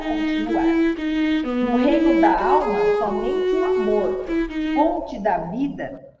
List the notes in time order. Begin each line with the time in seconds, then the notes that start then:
0.00 D#4
0.48 E4
0.97 D#4
1.43 B3
1.88 E4
2.39 F#4
2.61 G#4
3.07 F#4
4.28 E4
4.49 D#4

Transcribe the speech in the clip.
continuar. No reino da alma, somente o amor, fonte da vida,